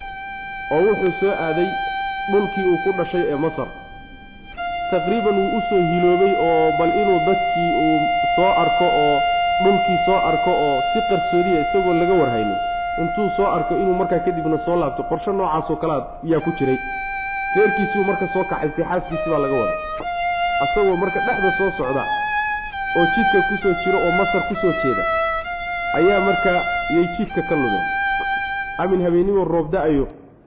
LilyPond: \new Staff \with { instrumentName = "violin" } { \time 4/4 \tempo 4 = 66 g''1~ | g''4 f''2.~ | f''1~ | f''1~ |
f''2 g''2~ | g''4 dis''4 f''4 g''4 | gis''4 g''4 f''4 e''4 | f''2 g''2 | }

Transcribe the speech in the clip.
oo wuxuu soo aaday dhulkii uu ku dhashay ee masar taqriiban wuu u soo hiloobay oo bal inuu dadkii uu soo arko oo dhulkii soo arko oo si qarsoodiya isagoo laga warhaynin. Intuu soo arko inuu markaa kadibna soo laabto qorshe noocaasoo kalea yaa ku jiray. Reerkiisibuu marka soo kaxaystay xaaskiisii baa laga wada asagoo marka dhexda soo socda oo jidka ku soo jiro oo masar ku soo jeeda ayaa markaa yay jidka ka lumeen. Amin habeennimo roob da'ayo